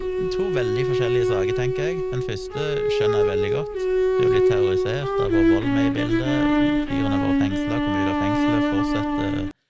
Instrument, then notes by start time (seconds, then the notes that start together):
viola
0.00 F#4
2.50 G#4
3.74 F#4
5.01 G4
5.30 E4
5.63 C#4
5.95 D4
6.09 E4
6.23 D4
6.88 C#4
7.49 D4